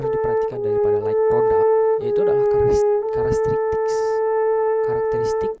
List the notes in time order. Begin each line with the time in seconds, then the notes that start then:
0.00 A4
0.52 G#4
1.01 A4
2.00 G#4
3.02 A4